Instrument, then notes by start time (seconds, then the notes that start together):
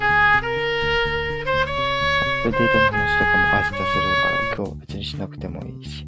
oboe
0.00 G#4
0.42 A#4
1.45 C5
1.66 C#5
2.52 C5
2.91 G#4
3.72 C#5